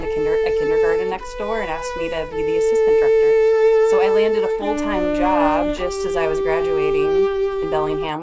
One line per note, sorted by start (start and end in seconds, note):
0.00 1.15 A4
1.19 2.31 B4
2.31 4.61 A4
4.61 5.76 D4
5.78 8.09 G4